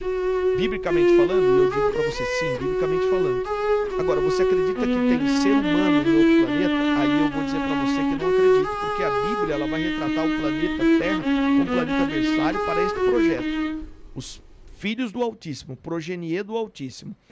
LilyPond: \new Staff \with { instrumentName = "viola" } { \time 4/4 \tempo 4 = 139 fis'2 f'4 fis'4 | gis'8 ais'8 b'4 fis'2 | gis'4 fis'2 b4 | cis'4 d'4 e'4 d'4~ |
d'4 cis'2 fis'4 | gis'2 dis'2~ | dis'4 e'8 dis'8 cis'4 b8 cis'8 | dis'4 gis'4 fis'8 e'8 dis'4 | }